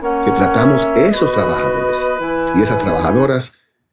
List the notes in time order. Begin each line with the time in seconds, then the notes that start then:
0.00 A#3 C#4 C#5 F#5
0.56 E5
1.10 B3 F#4 B4 D#5
2.17 E3 E4 G#5
2.75 D#4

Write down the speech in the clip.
que tratamos esos trabajadores y esas trabajadoras